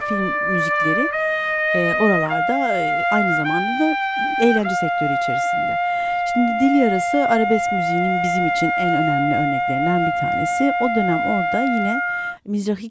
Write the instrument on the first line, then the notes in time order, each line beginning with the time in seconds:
trumpet
0.00 D5
1.11 D#5
2.29 F5
3.45 G5
4.63 F5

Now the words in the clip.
film müzikleri e, oralarda aynı zamanda da eğlence sektörü içerisinde. Şimdi dil yarası arabesk müziğinin bizim için en önemli örneklerinden bir tanesi. O dönem orada yine Mizrahi